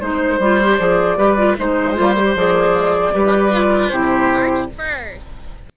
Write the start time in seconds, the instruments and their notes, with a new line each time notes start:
0.00 bassoon G#3, clarinet D#4, flute C5, oboe C5
0.39 bassoon G3, clarinet F4
0.63 clarinet G4
0.77 bassoon F3, clarinet G#4, flute D5
1.17 bassoon G3, clarinet G4, oboe B4
1.37 clarinet F4
1.57 bassoon G#3, clarinet D#4, flute C5, oboe C5
1.94 bassoon G3, clarinet F4
2.17 clarinet G4
2.34 bassoon F3, clarinet G#4, flute D5
3.12 bassoon G3, clarinet G4, oboe B4
3.52 clarinet F4
3.88 bassoon C3, clarinet E4, oboe G4, flute C5